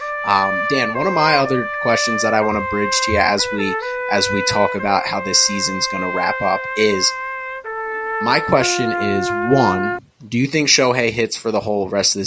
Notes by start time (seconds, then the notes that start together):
0.00 D5
0.94 C5
1.44 D5
2.41 C5
3.38 B4
3.58 A4
3.81 B4
4.78 C5
7.64 A4
8.59 F4